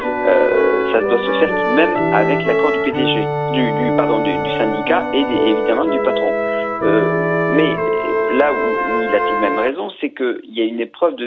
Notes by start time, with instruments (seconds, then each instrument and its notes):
0.00 tuba B3, trombone D4, horn F#4, trumpet B4
0.51 tuba A3, trombone C#4
0.96 tuba G3, trombone B3, horn B4, trumpet D5
1.22 trombone C#4
1.45 tuba F#3, trombone D4, horn A4
1.95 tuba E3, horn G4, trumpet E5
2.42 tuba A3, trombone C#4, horn A4
2.93 tuba D3, trombone D4, trumpet F#5
3.86 tuba D4
4.40 tuba C#4
4.86 tuba B3, horn B4
5.34 tuba A3
5.82 tuba G#3, trombone E4, trumpet E5
6.80 tuba E3, horn G#4, trumpet D5
7.75 tuba A3, horn A4, trumpet C5
8.75 trombone F4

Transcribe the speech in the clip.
Euh, ça doit se faire même avec l'accord du PDG, du, pardon du, syndicat et évidemment du patron. Euh, mais là où, il a tout de même raison, c'est qu'il y a une épreuve de